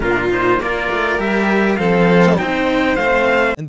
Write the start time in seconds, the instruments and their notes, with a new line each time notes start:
0.00 cello A#2 D4, violin F4, trumpet A#4
0.29 cello D#4, trumpet C5
0.59 cello A#3 F4, violin A#4, trumpet D5
0.90 cello A3
1.18 cello G3 G4, trumpet E5
1.76 cello F3 C4, violin A4, trumpet F5
2.37 cello C4 D#4, violin C5, trumpet G5
2.96 cello A3 C4, trumpet F5